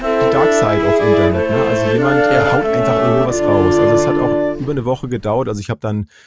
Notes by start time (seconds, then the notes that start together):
0.00 C4 E4 A4 E5
0.36 D4
0.66 E4 G#4
0.99 D5
1.32 A3 A4 C5
1.96 D4 F5
2.62 A3 C#4 E5
2.97 G4
3.27 D3 D4 F4 D5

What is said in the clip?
die Dark Side of Internet, ne? Also jemand Ja. haut einfach irgendwo was raus. Also es hat auch über eine Woche gedauert. Also ich habe dann